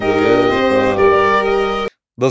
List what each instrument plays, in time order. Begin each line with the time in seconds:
0.00 tuba D#4, horn G4, violin A#4, oboe D#5
0.23 tuba D4
0.48 tuba C4, violin C5
0.96 tuba G3, violin A#4, oboe D5
1.44 oboe D#5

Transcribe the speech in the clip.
да ви е а, да